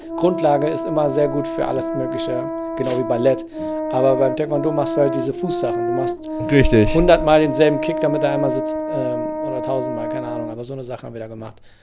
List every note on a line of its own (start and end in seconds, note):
0.00 3.51 E4
3.51 4.40 D#4
4.42 5.30 E4
5.31 6.16 F4
6.16 10.57 D#4